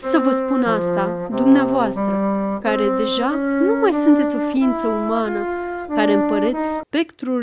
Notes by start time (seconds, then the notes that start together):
0.02 C4
0.65 F3
1.30 C3
1.94 G3
2.63 C4
3.28 C#4
3.90 D4
4.60 E4
5.23 F4
5.88 D4
6.52 D#4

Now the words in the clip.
să vă spun asta, dumneavoastră, care deja nu mai sunteți o ființă umană, care împăreți spectrul